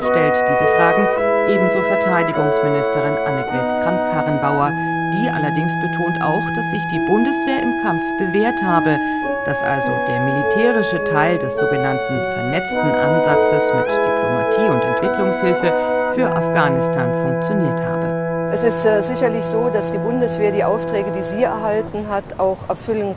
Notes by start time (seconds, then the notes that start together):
0.00 B3 F#4 B4 D#5
0.60 A3
1.16 G#3 E4 E5
2.32 A3 C#5 F#5
3.47 B3 D#4 B4
4.61 E3 E4 G#5
6.93 E4
8.63 D#4
9.21 C#4 C#5
9.82 B3
10.41 A3
10.97 G#3
11.54 A3 F#5
12.14 F#3
12.69 B3 D#4 B4
13.30 A3
13.85 G#3 E4 G#5
14.44 A3
15.02 B3 F#5
15.61 D#4
16.13 E3 E4 G#5